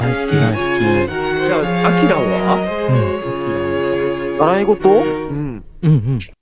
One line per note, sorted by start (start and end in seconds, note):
0.00 0.53 C#4
0.00 0.29 C#4
0.00 0.53 G#4
0.00 0.27 F5
0.27 0.55 D#4
0.27 0.52 F#5
0.52 1.08 C#3
0.52 1.08 F4
0.52 0.80 C#5
0.52 1.05 G#5
0.82 1.09 C5
1.07 1.61 D#3
1.07 1.62 F#4
1.07 1.35 A#4
1.07 1.60 F#5
1.37 1.62 C5
1.61 2.14 F3
1.61 2.15 G#4
1.61 2.41 C#5
1.61 2.15 F5
2.15 2.68 F#3
2.15 2.67 A#4
2.15 2.93 D#5
2.42 2.64 A#4
2.64 3.21 G#3
2.64 2.94 G#4
2.64 3.18 C5
2.93 3.21 F#4
2.93 4.79 C#5
3.20 4.80 C#3
3.20 4.81 F4
3.20 4.78 G#4
4.78 5.33 D#3
4.78 5.34 D#4
4.78 5.31 F#4
4.78 5.34 A#4